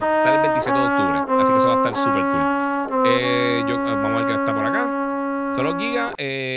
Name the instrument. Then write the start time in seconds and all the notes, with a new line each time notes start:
trombone
0.00 D#4
0.66 C#4
1.27 C4
1.94 C#4
2.89 C4
3.21 C#4